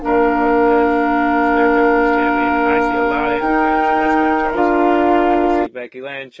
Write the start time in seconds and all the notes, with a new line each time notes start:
0.00 A#3 D4 A#4 F5
3.38 D#4 G5
4.54 D4 F4 F5